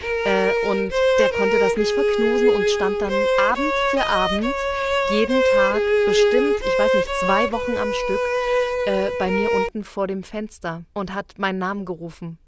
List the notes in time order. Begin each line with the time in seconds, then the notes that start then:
0.01 A#4
0.90 C5
1.31 A#4
1.76 G#4
3.08 C5
3.55 C#5
3.97 D#5
4.42 C#5
5.28 C5
5.72 G#4
6.61 C5
7.06 C#5
7.52 B4
9.26 A#4